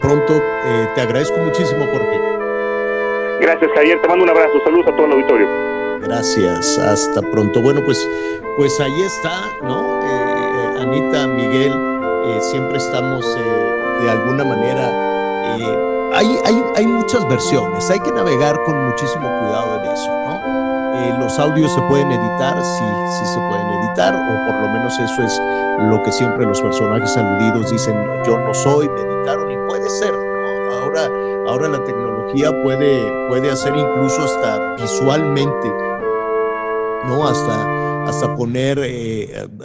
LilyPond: <<
  \new Staff \with { instrumentName = "trumpet" } { \time 4/4 \tempo 4 = 50 c''4 e''4 d''4 c''4 | b'4 a'4 b'4 c''4 | d''4 e''4 f''4 d''4 | g''4 f''2 d''4 |
g''2 a''2 | g''4. f''8 e''8 f''8 e''4 | d''2. e''4 | f''4 e''8 d''8 cis''4 d''4 | }
  \new Staff \with { instrumentName = "horn" } { \time 4/4 a'4 b'8 a'8 b'4 a'4 | gis'4 a'4 gis'4 a'4 | g'2 f'2 | ais'4 c''8 ais'8 a'4 ais'4 |
d''4 c''2.~ | c''4 g'2 c''4 | b'2. c''4~ | c''4 ais'4 a'2 | }
  \new Staff \with { instrumentName = "trombone" } { \time 4/4 e'1 | d'4 e'2. | d'4 c'2 ais8 c'8 | d'4 c'4 f'2~ |
f'8 d'8 e'4 f'2 | e'4 d'4 c'8 d'8 e'8 f'8 | g'1 | c'4 g'8 f'8 e'4 f'4 | }
  \new Staff \with { instrumentName = "tuba" } { \time 4/4 a4 gis2 a4 | b4 c'8 d'8 e'4 a4 | b4 c'4 a4 ais4 | g4 a4 g8 f8 ais4 |
b4 c'4 f2 | c'4 b4 c'4 c4 | g2. c'4 | a4 g4 a4 d4 | }
>>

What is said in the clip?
pronto, eh, te agradezco muchísimo, Jorge. Gracias, Javier. Te mando un abrazo. Saludos a todo el auditorio. Gracias. Hasta pronto. Bueno, pues, pues ahí está, ¿no? Eh, eh, Anita, Miguel, siempre estamos de alguna manera. hay, hay, hay muchas versiones. Hay que navegar con muchísimo cuidado en eso, ¿no? Eh, los audios se pueden editar, sí, sí se pueden editar, o por lo menos eso es lo que siempre los personajes aludidos dicen, yo no soy, me editaron, y puede ser, ¿no? Ahora, ahora la tecnología puede, puede hacer incluso hasta visualmente, ¿no? Hasta, hasta poner eh,